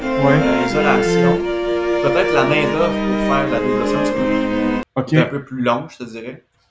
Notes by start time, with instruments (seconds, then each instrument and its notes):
0.00 cello A3, viola C4, violin C5 F5
0.39 violin A#4
0.69 cello G3, viola F4, violin A4
1.04 cello F3
1.36 cello A#3, violin A#4
1.44 violin D5
2.43 cello G#3
2.77 cello G3, viola D#4, violin D#5
3.47 cello G#3, violin G#4 C5
3.81 viola D4
4.15 cello G#2, viola C4, violin D#4
4.51 viola B3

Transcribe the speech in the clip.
euh, isolation, puis peut-être la main-d'œuvre pour faire la double ossature. Un peu plus long, je te dirais.